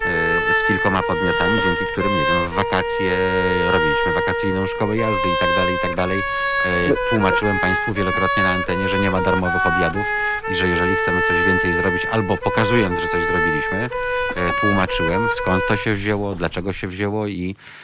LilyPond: \new Staff \with { instrumentName = "oboe" } { \time 4/4 \tempo 4 = 121 a'2 ais'2 | c''4 ais'2.~ | ais'2 c''2 | cis''2 b'8 ais'8 gis'4 |
cis''4. b'4 ais'8 fis'4 | gis'4 a'2.~ | a'4 b'4 a'2 | b'4 cis''4 b'8 ais'8 b'4 | }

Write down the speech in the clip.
z kilkoma podmiotami, dzięki którym, nie wiem, w wakacje robiliśmy wakacyjną szkołę jazdy i tak dalej, i tak dalej. E, Tłumaczyłem Państwu wielokrotnie na antenie, że nie ma darmowych obiadów i że jeżeli chcemy coś więcej zrobić, albo pokazując, że coś zrobiliśmy, e, tłumaczyłem skąd to się wzięło, dlaczego się wzięło i